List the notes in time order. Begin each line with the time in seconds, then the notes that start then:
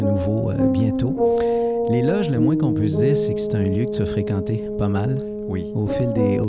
0.00 C#4
0.57 C4
1.17 A#3
2.34 D#3
2.92 G#3
5.87 C#4
6.16 B3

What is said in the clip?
nouveau euh, bientôt. Les loges, le moins qu'on peut se dire, c'est que c'est un lieu que tu as fréquenté pas mal. Oui. Au fil des, au